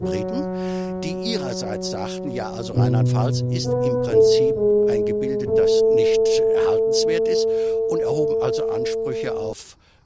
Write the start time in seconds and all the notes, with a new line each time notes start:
0.00 F#3
2.75 B2
3.64 B3
4.10 A3
4.55 G#3
5.46 A3